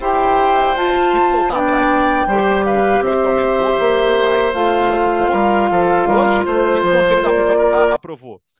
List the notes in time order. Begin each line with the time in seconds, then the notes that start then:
0.00 E4 G4 C5 G5
0.76 F4 A5
1.49 B3 D4 D5 G5
2.26 G3 G4 C5
2.64 B4 F5
3.00 C4 C5 E5
3.79 A#3
4.53 A3 F4 F5
5.31 G3 A#4
5.70 F3 A4
6.06 G3 A#4
6.45 A3 C5
6.82 F3
7.23 A#3 D5
7.58 A#4